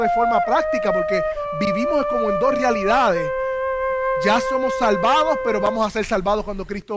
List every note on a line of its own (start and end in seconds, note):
0.00 0.44 F5
0.44 1.34 D#5
1.34 3.13 D5
3.13 5.82 C5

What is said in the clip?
de forma práctica? Porque vivimos como en dos realidades. Ya somos salvados, pero vamos a ser salvados cuando Cristo